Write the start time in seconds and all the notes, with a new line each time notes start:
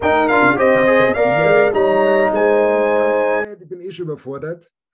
0.00 D#4 A#4 G5
0.27 D4 F4 F5
0.56 C4 G4 C5 D#5
0.86 G#4
1.14 A#3 A#4 D5 F5
1.43 G#3
1.72 G3 D#4 C#5 A#5
2.31 G#3 C5 G#5